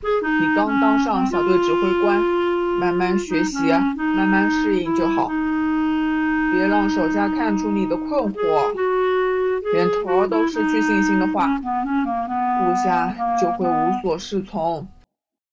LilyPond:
\new Staff \with { instrumentName = "clarinet" } { \time 4/4 \tempo 4 = 137 gis'8 dis'4 cis'4 c'8 f'4~ | f'2.~ f'8 dis'8 | cis'4 dis'2 e'4 | dis'1~ |
dis'2. gis'4 | fis'2 gis'4 fis'8 e'8 | dis'2 cis'8 b8 cis'8 ais8 | b2 ais4 b4 | }